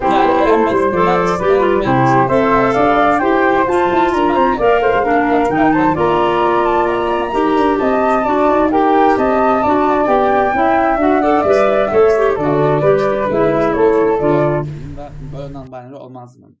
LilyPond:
<<
  \new Staff \with { instrumentName = "flute" } { \time 4/4 \tempo 4 = 131 c''2 d''2 | c''4 e''4 f''4 g''4 | a''4 ais''4 f''2 | g''8 a''8 ais''4. a''8 ais''4~ |
ais''4 a''2 g''4 | a''2 g''2 | fis''4 e''2 d''4~ | d''4 e''4 cis''4 d''4 | }
  \new Staff \with { instrumentName = "flute" } { \time 4/4 g'4 a'8 c''4. b'4 | g'4 c''4 d''4 c''4~ | c''4 ais'8 c''8 d''8 c''8 ais'4~ | ais'8 c''8 d''2. |
ais'4 dis''4 d''4 ais'4 | dis''4 d''2 e''4~ | e''8 d''4. cis''4 a'4 | b'2 a'2 | }
  \new Staff \with { instrumentName = "clarinet" } { \time 4/4 e'2 a'4 g'8 f'8 | e'4 a'2 g'4 | f'2 ais'4 d'4 | dis'4 f'2. |
g'2 fis'4 g'4~ | g'4 fis'4 g'4 e'4 | fis'8 a'8 b'4 a'8 g'8 fis'4 | g'4 e'2 f'4 | }
  \new Staff \with { instrumentName = "tuba" } { \time 4/4 c'8 b8 a8 g8 f4 g4 | c4 c'4 d'4 e'4 | f'8 e'8 d'8 c'8 ais8 a16 gis16 ais4 | dis4 ais2. |
dis'8 d'8 c'4 d'8 dis'4. | c'4 d'4 b4 cis'4 | d'4 g4 a4 d4 | g4 gis4 a4 d4 | }
>>